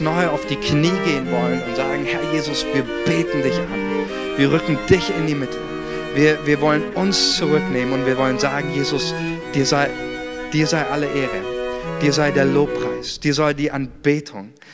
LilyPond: <<
  \new Staff \with { instrumentName = "violin" } { \time 4/4 \tempo 4 = 147 c''4. d''8 e''4 f''4~ | f''4 d''4 dis''4 d''4 | c''4 ais'4 dis''4 f''4~ | f''4 dis''2.~ |
dis''4 fis''2 dis''4~ | dis''8 e''8 fis''4 gis''4 fis''4~ | fis''2 dis''4 e''4 | dis''4 cis''2 b'4 | }
  \new Staff \with { instrumentName = "violin" } { \time 4/4 g'4 gis'4 ais'4 a'4 | c''4 ais'4. a'8 ais'4 | a'4 ais'8 a'8 g'4 c''4 | ais'8 gis'8 fis'2. |
gis'4 fis'4 ais'4 b'4~ | b'1~ | b'2. cis''4 | b'2 ais'4 fis'4 | }
  \new Staff \with { instrumentName = "viola" } { \time 4/4 dis'4. f'8 g'4 c'4 | f'2 dis'4 f'4~ | f'8 dis'8 d'4 dis'2 | d'4 ais2. |
b4 cis'4 fis'2 | gis'4 fis'4. e'8 dis'4~ | dis'2 gis'4 fis'4~ | fis'4 gis'4 fis'8 e'8 dis'4 | }
  \new Staff \with { instrumentName = "cello" } { \time 4/4 c'4 gis4 g4 f4 | a4 ais4 c'4 d'8 dis'8 | f'8 f8 g4 c'8 ais8 gis4 | ais4 dis2. |
gis4 ais4 fis4 b4 | gis4 e8 dis8 e4 b,4~ | b,4 b2 ais4 | b4 e4 fis4 b,4 | }
>>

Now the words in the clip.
neu auf die Knie gehen wollen und sagen, Herr Jesus, wir beten dich an. Wir rücken dich in die Mitte. Wir, wir wollen uns zurücknehmen und wir wollen sagen, Jesus, dir sei, dir sei alle Ehre. Dir sei der Lobpreis. Dir sei die Anbetung.